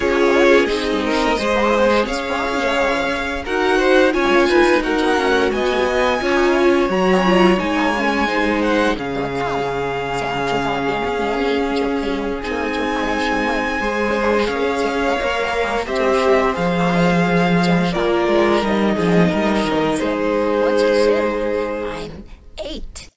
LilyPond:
<<
  \new Staff \with { instrumentName = "violin" } { \time 4/4 \tempo 4 = 87 cis''4 dis''2 f''4~ | f''4 fis''4 gis''4 fis''4 | gis''2 ais''4 gis''4~ | gis''8 fis''8 f''2.~ |
f''2 gis''2~ | gis''4 f''2 e''4 | f''2 d''4 dis''4~ | dis''4 c''2. | }
  \new Staff \with { instrumentName = "violin" } { \time 4/4 gis'4. ais'8 c''4 cis''4~ | cis''4 ais'8 c''8 cis''8 b'8 ais'4 | dis''4 cis''2. | c''4 gis'2.~ |
gis'1 | c''4 cis''2 c''4~ | c''2 ais'4. gis'8 | ais'4 gis'2. | }
  \new Staff \with { instrumentName = "viola" } { \time 4/4 f'4 dis'4 gis'2~ | gis'4 fis'4 f'4 fis'4~ | fis'4 f'4 fis'8 f'8 dis'8 cis'8 | dis'4 cis'2.~ |
cis'2 dis'2 | gis'2 ais'4 g'4 | gis'2 f'4 dis'4~ | dis'1 | }
  \new Staff \with { instrumentName = "cello" } { \time 4/4 cis'4 c'4 gis4 cis'4~ | cis'4 dis'4 cis'8 dis'4 cis'8 | b4 cis'4 fis4 gis4~ | gis4 cis2. |
cis'2 c'2 | gis4 cis'4 ais4 c'4 | f2 ais8 gis8 g8 f8 | g8 dis8 gis2. | }
>>